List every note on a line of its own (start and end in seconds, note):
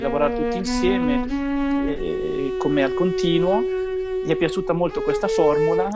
0.00 0.65 A#3
0.65 1.29 B3
1.29 1.95 C#4
1.97 4.90 F#4
4.90 5.22 G#4
5.22 5.88 A4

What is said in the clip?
lavorare tutti insieme, eh, come al continuo, gli è piaciuta molto questa formula